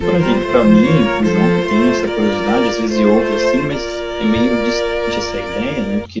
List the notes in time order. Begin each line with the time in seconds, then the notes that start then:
0.00 F3 F4 A4 C5
0.18 G3 A#4
0.42 A3 C5
0.65 F3
0.81 A#3 C#5
1.02 A#4
1.22 F3 A4 C5
1.62 A3 C5
2.05 A#3 A#4 D5
2.88 A3 C5
3.69 A#3 A#4 D5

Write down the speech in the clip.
para gente, para mim, para o João que tem essa curiosidade, às vezes ouve assim, mas é meio distante essa ideia, né? Porque